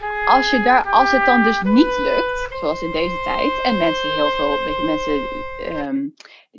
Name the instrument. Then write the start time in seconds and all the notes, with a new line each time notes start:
oboe
0.00 G#4
0.84 G4
1.65 B4
2.50 C5